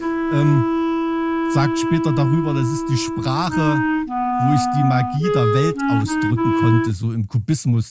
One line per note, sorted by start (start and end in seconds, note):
0.00 3.46 E4
3.47 4.05 D#4
4.05 5.20 B3
5.20 5.74 G#4
5.74 6.02 C#4
6.04 6.33 D#4
6.33 6.90 E4